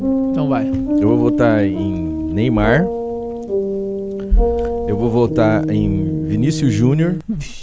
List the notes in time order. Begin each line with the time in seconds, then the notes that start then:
0.00 C4
0.86 D4
1.74 D#4
2.62 A#3
3.48 G3
4.37 A#3
5.26 D#3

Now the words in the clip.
Então vai. Eu vou votar em Neymar. Eu vou votar em Vinícius Júnior.